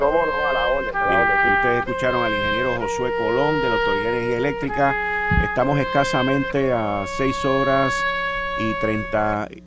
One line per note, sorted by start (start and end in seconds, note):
0.00 0.92 C5
0.92 1.86 G4
1.86 2.80 C5
2.80 4.67 A#4
4.68 5.59 G#4
5.59 6.53 C5
6.55 9.36 C#5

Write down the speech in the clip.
¿Cómo no? A la orden. Y ustedes escucharon al ingeniero Josué Colón de la Autoridad de Energía Eléctrica. Estamos escasamente a 6 horas y 30